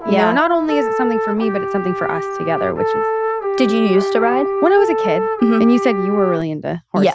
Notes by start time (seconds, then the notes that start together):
0.00 E4
0.68 A4
1.40 G4
2.75 A4
3.41 G4
4.76 A4
5.39 G4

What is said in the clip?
You Yeah. know, not only is it something for me, but it's something for us together, which is Did you used to ride? when I was a kid. Mhm. And you said you were really into horses.